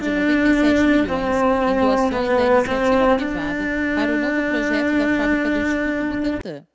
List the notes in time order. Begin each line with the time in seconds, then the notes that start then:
0.00 D4
1.08 C4
2.11 B3
2.66 C4
3.19 D4